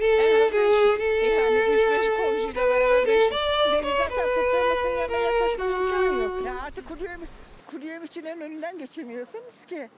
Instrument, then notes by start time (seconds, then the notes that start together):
violin
0.00 A4
0.51 G#4
0.98 A4
2.54 B4
3.05 A4
3.31 D5
3.83 C#5
4.09 B4
5.08 A#4
5.57 F#4